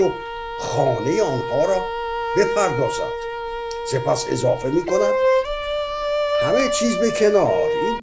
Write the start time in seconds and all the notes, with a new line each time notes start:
0.00 A#4
4.88 C5
5.44 D5
7.46 A#4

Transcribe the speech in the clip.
و خانه آنها را بپردازد. سپس اضافه می‌کند. همه چیز به کنار. این